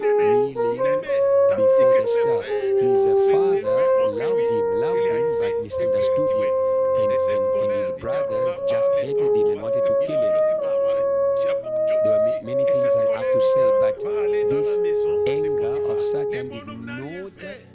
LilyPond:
\new Staff \with { instrumentName = "horn" } { \time 4/4 \tempo 4 = 116 gis'4 ais'8 c''8 cis''4 c''4 | ais'8. gis'16 g'2 c''4 | ais'2. c''4~ | c''2.~ c''8 cis''8 |
c''8 cis''4 gis'4 cis''4 dis''8~ | dis''8 cis''2 dis''4. | cis''4. c''4. gis'4~ | gis'1 | }